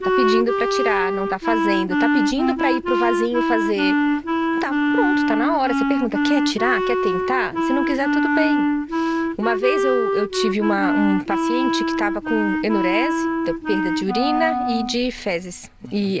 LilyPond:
\new Staff \with { instrumentName = "clarinet" } { \time 4/4 \tempo 4 = 128 fis'4 g'2 e'4 | d'4 c'8 e'8 f'4 e'4 | d'4 e'4 d'2 | cis'4 d'4 fis'2 |
e'4 d'2 e'4 | fis'8 g'4. fis'8 e'8 d'4 | e'2 dis'4 e'4~ | e'4 dis'4 b2 | }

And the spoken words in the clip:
tá pedindo pra tirar, não tá fazendo, tá pedindo pra ir pro vasinho fazer, tá pronto, tá na hora. Você pergunta, quer tirar? Quer tentar? Se não quiser, tudo bem. Uma vez eu, eu tive uma, um paciente que estava com enurese, da perda de urina e de fezes. E